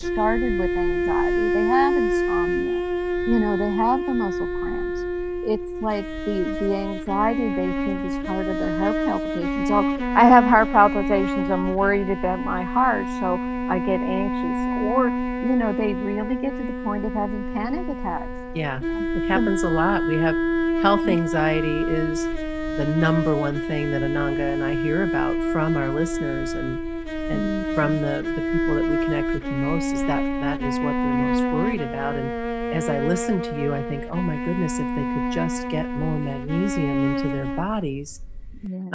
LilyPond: \new Staff \with { instrumentName = "viola" } { \time 4/4 \tempo 4 = 51 f'1~ | f'4 dis'4 cis'4 dis'4 | cis'8 b8 cis'4 b2~ | b1 |
e'2. dis'4 | e'2. dis'4 | e'4 cis'4 b4 ais4~ | ais4 b2 cis'4 | }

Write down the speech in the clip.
started with anxiety. They have insomnia. You know, they have the muscle cramps. It's like the the anxiety they think is part of their heart palpitations. So I have heart palpitations. I'm worried about my heart, so I get anxious. Or you know, they really get to the point of having panic attacks. Yeah, Um, it happens a lot. We have health anxiety is the number one thing that Ananga and I hear about from our listeners and and mm, from the the people that we connect with the most is that that is what they're most worried about. And as I listen to you, I think, oh my goodness, if they could just get more magnesium into their bodies. yes.